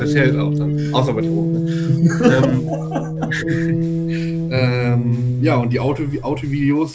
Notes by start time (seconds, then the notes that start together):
0.00 D3
1.13 E3
2.25 D#3
3.41 E3
4.54 B2